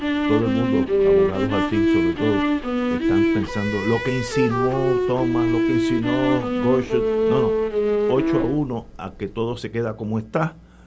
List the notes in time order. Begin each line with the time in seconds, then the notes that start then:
0.00 D4
0.42 C4
0.88 G3
1.34 C4
1.49 D4
1.71 E4
2.17 D4
2.63 B3
3.00 E4
3.47 B4
4.31 A4
4.50 G4
4.72 F#4
5.18 E4
6.02 D4
6.40 B3
6.89 A3
7.70 G#3
8.15 E3